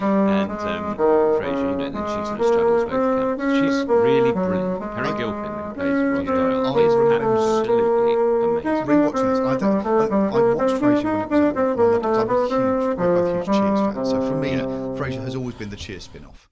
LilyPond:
\new Staff \with { instrumentName = "bassoon" } { \time 4/4 \tempo 4 = 125 g4 gis4 dis4 cis4 | gis4 ais4 c'4 cis'4 | ais4 fis4 gis2 | cis'4 c'4 ais4 a4 |
ais2 dis'8 d'8 c'4 | g8 a8 g8 ais8 c'8 d'8 dis'8 d'8 | c'8 ais8 a8 b8 c'4 f4 | g4 c2. | }